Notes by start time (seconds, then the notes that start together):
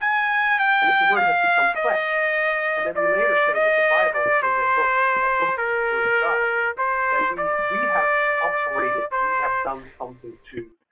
0.00 G#5
0.59 G5
1.16 F5
1.75 D#5
2.95 D5
3.54 D#5
4.13 D5
4.42 C5
5.57 A#4
6.77 C5
7.37 D5
9.11 C5